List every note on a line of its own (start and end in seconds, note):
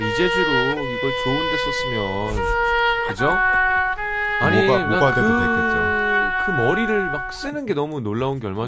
0.00 0.75 A#4
0.75 2.33 B4
2.35 3.14 A#4
3.18 3.96 F#4
3.96 4.72 G#4
4.72 7.49 F#4